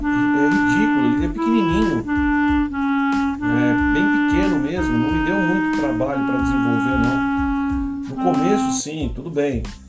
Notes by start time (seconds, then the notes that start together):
0.00 D4
1.34 E4
2.04 D4
2.69 C#4
3.38 D4
4.73 D#4
6.07 C#4
8.14 C4